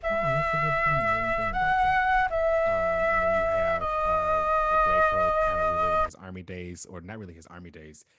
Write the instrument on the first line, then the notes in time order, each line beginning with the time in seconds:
flute
0.02 E5
1.52 F#5
2.30 E5
3.79 D#5